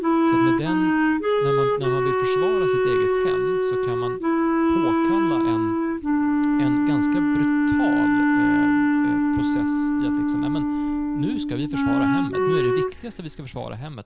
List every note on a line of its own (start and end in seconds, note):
0.00 0.60 E4
0.62 1.20 D#4
1.20 1.80 G#4
1.80 4.19 F#4
4.19 5.99 E4
6.01 11.70 D4
11.70 12.29 C#4
12.29 12.89 F#4